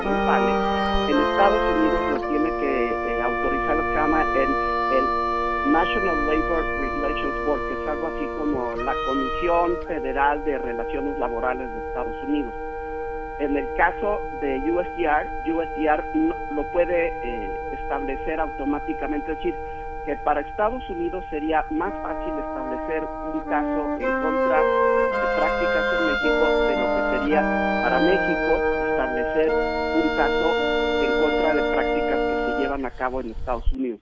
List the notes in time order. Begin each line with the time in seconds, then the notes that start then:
0.00 G3 G4 A#4 D#5
1.10 A3 F4 C5
2.19 A#3 A#4 D5
8.72 D#3 D#4 D#5
9.85 G5
21.85 D#4
23.45 D4
24.02 C4 C5
24.54 A#3
25.10 G#3 F5
26.20 A#3 D4 A#4
26.74 G#3
27.29 G3 D#4 G5
27.85 F3
28.38 D#3
29.45 A#3 F5
30.57 D4